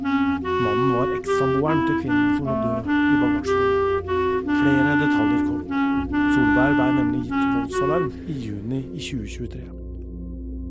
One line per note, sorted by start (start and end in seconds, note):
0.00 0.40 C#4
0.41 1.22 F#4
1.24 1.63 G4
1.63 2.04 E4
2.04 2.42 D4
2.42 2.82 A3
2.84 3.43 D4
3.43 4.04 G4
4.04 4.43 F#4
4.43 5.64 D4
5.66 6.06 C#4
6.09 7.26 D4
7.26 7.66 C#4
7.68 8.09 F#4